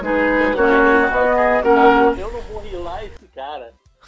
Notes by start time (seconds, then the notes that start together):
0.00 G#3 D#4 G#4 B4
0.55 A#3 C#4 F#4 C#5
1.10 B3 D#5
1.36 G#4
1.62 A#3 C#4 A#4 F#5